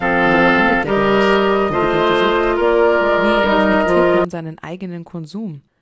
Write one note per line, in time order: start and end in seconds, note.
0.00 0.84 F3
0.00 0.85 C4
0.00 0.86 A4
0.00 0.86 F5
0.85 1.72 G3
0.85 1.71 G4
0.85 1.71 A#4
0.85 2.59 D#5
1.71 2.58 A3
1.71 3.42 F4
1.71 2.56 C5
2.56 2.99 A#3
2.56 4.25 A#4
2.56 3.45 D5
2.99 3.42 G#3
3.43 3.86 G3
3.43 3.85 D#4
3.43 4.25 D#5
3.85 4.25 F3
3.85 4.25 F4